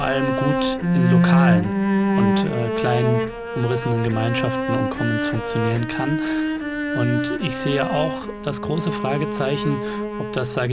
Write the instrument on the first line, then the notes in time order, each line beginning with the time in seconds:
cello
0.00 C4
0.81 F3
1.64 G3
2.46 A3
3.28 A#3
4.11 C4
4.96 D4
5.34 A#3
5.78 D#4
6.60 D4
7.39 C4
8.22 G#3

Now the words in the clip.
allem gut in lokalen und äh, kleinen umrissenen Gemeinschaften und Commons funktionieren kann. Und ich sehe auch das große Fragezeichen, ob das, sage